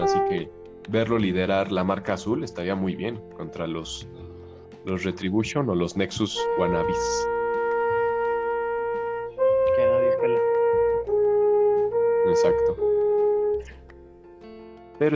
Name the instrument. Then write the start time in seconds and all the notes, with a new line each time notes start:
horn
0.00 G4
0.42 A4
6.35 A#4
9.37 C5
10.19 A#4
11.07 G#4
11.91 A#4
12.78 G#4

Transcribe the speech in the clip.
así que verlo liderar la marca azul estaría muy bien contra los, los Retribution o los Nexus Wannabis. Que nadie pela. Exacto. Pero